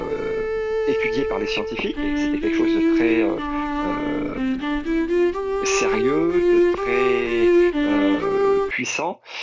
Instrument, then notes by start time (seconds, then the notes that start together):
viola
0.00 A4
1.96 D4
2.41 E4
3.37 D4
4.35 C4
4.60 D4
4.85 E4
5.09 F4
5.33 G4
6.29 F4
6.76 G4
7.26 F4
7.72 D4
8.21 G4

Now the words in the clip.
étudié par les scientifiques. C'était quelque chose de très sérieux, de très puissant.